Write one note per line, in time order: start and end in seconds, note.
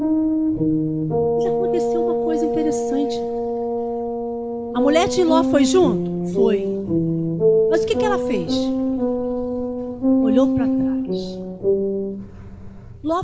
0.00 0.53 D#4
0.56 1.09 D#3
1.10 4.74 A#3
4.74 5.27 B3
5.27 5.79 C4
5.81 6.33 F3
6.33 6.86 G3
6.87 7.38 E3
7.38 7.91 A3
7.93 8.45 B3
8.47 8.97 C4
8.97 10.01 B3
10.01 11.07 C4
11.07 11.59 F#3
11.62 12.15 G3